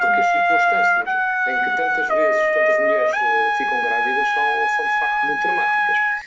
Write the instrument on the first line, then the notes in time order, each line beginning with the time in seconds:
trumpet
0.00 F5
1.05 F#5
2.09 D#5
3.12 G#5